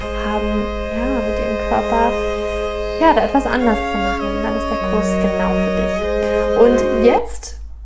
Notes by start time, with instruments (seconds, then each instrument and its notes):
0.00 cello G#3, viola G#4, violin C5 D#5
3.59 cello C#4, violin C#5 F5
4.19 violin D#5
4.80 cello F#3, viola A#4
5.96 cello G#3, viola G#4
6.03 violin C5
6.62 viola F#4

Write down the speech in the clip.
haben, ja, mit ihrem Körper ja, da etwas anders zu machen. Dann ist der Kurs genau für dich. Und jetzt